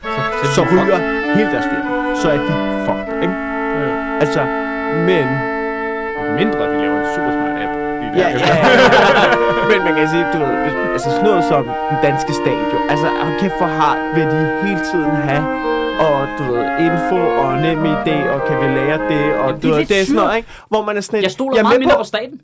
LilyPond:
<<
  \new Staff \with { instrumentName = "flute" } { \time 4/4 \tempo 4 = 98 e''2 fis''2 | e''1~ | e''2 fis''2~ | fis''2 d''2 |
g''4 f''8 dis''8 f''4 g''4 | ais''4. gis''8 g''2~ | g''2 gis''4 f''4~ | f''4 dis''8 cis''8 c''8 cis''8 c''4 | }
  \new Staff \with { instrumentName = "oboe" } { \time 4/4 cis''8 b'8 a'2 b'4~ | b'4 a'2.~ | a'1~ | a'2 ais'2~ |
ais'4 a'4 ais'2~ | ais'1~ | ais'4 c''2 gis'4 | cis''8 c''8 ais'8 gis'8 g'4 gis'4 | }
  \new Staff \with { instrumentName = "clarinet" } { \time 4/4 a'4 e'8 cis'8 d'2~ | d'4 cis'2.~ | cis'2 d'2~ | d'2 g'4 f'4 |
dis'8 d'8 dis'8 f'8 d'4 dis'4 | f'8 dis'8 f'4 dis'2~ | dis'2. cis'8 dis'8 | f'4 ais4 dis'2 | }
  \new Staff \with { instrumentName = "bassoon" } { \time 4/4 a8 b8 cis'8 a8 d'8 cis'8 b8 a8 | g4 a2.~ | a2 d2~ | d2 g8 a8 ais4 |
dis'8 d'8 c'4 ais4 dis'4 | d'2 dis'4 dis4 | dis'8 d'8 c'8 ais8 gis4 cis'8 c'8 | ais8 gis8 g8 f8 dis4 gis4 | }
>>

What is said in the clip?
så, så, de så ryger hele deres firma. Så er de fucked, ikke? Jo, jo. Altså, men... Mindre, de laver en super smart app. Lige der. Ja, ja, ja, ja. Men man kan sige, du ved, hvis, altså sådan noget som den danske stat jo, altså hold kæft for hardt vil de hele tiden have, og du ved, info og nem idé, og kan vi lære det, og Jamen, du det er ved, det er sådan noget, ikke? Hvor man er sådan Jeg stoler er meget mindre på staten.